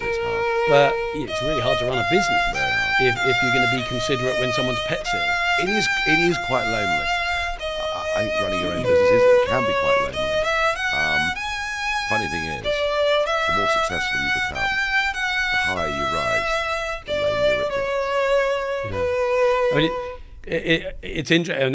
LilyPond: \new Staff \with { instrumentName = "violin" } { \time 4/4 \tempo 4 = 95 ais'2 dis''4 f''4 | g''4 f''4 dis''2 | f''4 g''4 f''2 | dis''2 b'4 cis''4 |
dis''8 e''8 fis''4 gis''2 | d''4 e''4 fis''4 g''4 | fis''4 e''2 d''4 | cis''2 b'2 | }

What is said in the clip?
but it's hard. But yeah, it's really hard to run a business. Very hard. If, if you're going to be considerate when someone's pet's ill. It is. It is quite lonely. I, I think running your own business is. It can be quite lonely. Um, funny thing is, the more successful you become, the higher you rise, the lonelier it gets. Yeah. I mean, it, it, it's interesting.